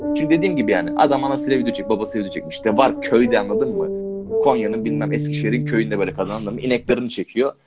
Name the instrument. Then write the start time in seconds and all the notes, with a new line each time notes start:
tuba
0.00 D4
1.60 C#4
2.69 D4
2.94 C#4
3.24 B3
3.48 A3
3.72 G3
4.29 A3
4.82 D3